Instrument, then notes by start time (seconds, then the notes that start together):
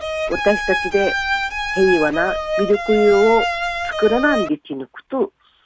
violin
0.00 D#5
0.31 G#5
0.91 G5
1.50 G#5
2.13 D#5
2.73 F5
3.91 D#5